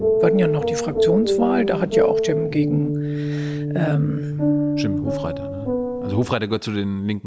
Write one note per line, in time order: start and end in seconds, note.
0.00 0.60 A3
0.60 0.92 A#3
0.94 1.23 A3
1.23 1.86 G3
1.90 2.51 A3
2.51 4.39 D3
4.39 5.02 D4
5.04 5.65 C#4
5.65 6.28 B3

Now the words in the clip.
Wir hatten ja noch die Fraktionswahl, da hat ja auch Cem gegen, Stimmt, Hofreiter, ne? Also Hofreiter gehört zu den Linken.